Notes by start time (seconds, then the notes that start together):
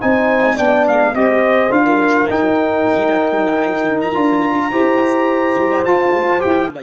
0.00 C4 D#4 C5 G#5
0.55 B3 D4 D5 G5
0.87 F5
1.14 C4 G4 C5 D#5
1.70 D4 F4 F5
1.85 A#4
2.29 D#4 G5
4.00 A#5
4.14 D4 F4
4.70 E4 G4 C5
5.85 F4 A5
6.39 E4 G4 G5